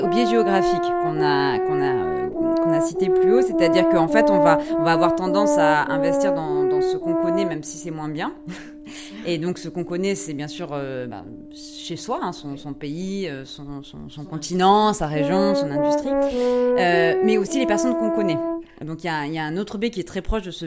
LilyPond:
\new Staff \with { instrumentName = "horn" } { \time 4/4 \tempo 4 = 103 f'2 fis'2 | e'4 fis'4 e'4 d'4 | e'4 d'4 cis'4 fis'4 | e'4 d'2.~ |
d'1~ | d'1~ | d'2 cis'4 d'8 cis'8 | b4 fis'4 e'2 | }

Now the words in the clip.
au biais géographique qu'on a, qu'on a, euh, qu'on a cité plus haut, c'est-à-dire qu'en fait, on va, on va avoir tendance à investir dans, dans ce qu'on connaît, même si c'est moins bien. Et donc, ce qu'on connaît, c'est bien sûr euh, bah, chez soi, hein, son, son, pays, euh, son, son, son continent, sa région, son industrie, mais aussi les personnes qu'on connaît. Donc, il y a, y a, un autre biais qui est très proche de ce